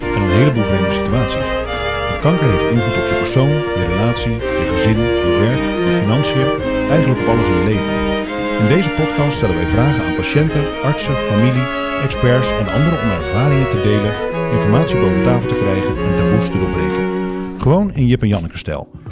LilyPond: <<
  \new Staff \with { instrumentName = "violin" } { \time 4/4 \tempo 4 = 109 ais'8 c''8 d''4 dis''4 f''4 | dis''4 f''4 d''2 | c''4 d''4 dis''4 d''4 | c''4 ais'4 dis''4 f''4~ |
f''4 g''2 dis''4~ | dis''4 e''4 dis''4 e''4 | fis''8 e''8 dis''4 cis''2 | b'4 cis''4 ais'2 | }
  \new Staff \with { instrumentName = "violin" } { \time 4/4 f'4 ais'4 c''4 d''4 | ais'4 c''4 ais'2 | g'8 a'8 ais'2. | dis'4 f'4 ais'4 c''4 |
ais'2. gis'8 ais'8 | c''4 cis''4 c''4 cis''4~ | cis''4. b'4. ais'4 | fis'4 gis'4 fis'2 | }
  \new Staff \with { instrumentName = "viola" } { \time 4/4 d'4 g'4. gis'4. | g'4 f'2. | dis'4 f'4 dis'8 f'8 g'4 | c'4 d'4 dis'2 |
d'4 dis'2. | gis'1 | fis'4. gis'16 a'16 gis'4 fis'8 e'8 | dis'4 cis'2. | }
  \new Staff \with { instrumentName = "cello" } { \time 4/4 ais8 a8 g4 c'4 ais4 | dis4 a4 ais2 | c'4 ais8 gis8 g8 f8 dis4 | gis2 g4 gis4 |
ais4 dis4 dis'8 cis'8 c'8 ais8 | gis4 cis'4 gis4 cis'8 b8 | ais4 b4 e4 fis4 | b,4 f4 fis2 | }
>>